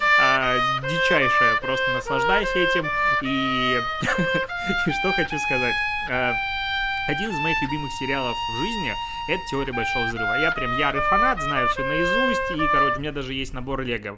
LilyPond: \new Staff \with { instrumentName = "oboe" } { \time 4/4 \tempo 4 = 148 d''4 dis''4 c''4 d''4 | c''4 ais'4 c''4 d''4 | dis''2 c''4 f''4 | g''4 gis''2 g''4~ |
g''2 a''4 ais''4~ | ais''1 | g''4 f''4 dis''4 d''4 | dis''8 d''8 c''2 d''4 | }